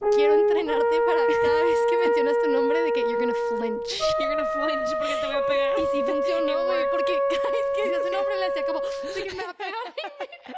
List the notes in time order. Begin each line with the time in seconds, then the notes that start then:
0.02 G#4
0.66 A#4
3.99 D#5
5.32 C#5